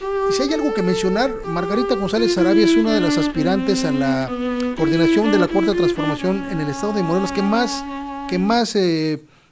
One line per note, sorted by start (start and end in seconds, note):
0.00 0.48 G4
0.48 1.43 A4
1.43 2.15 G4
2.16 2.37 F4
2.37 2.85 E4
2.85 3.32 D4
3.34 4.27 C4
4.27 4.74 B3
4.78 5.22 E4
5.22 5.46 D4
5.50 5.72 E4
5.72 5.95 F4
5.95 6.18 D4
6.18 8.56 C#4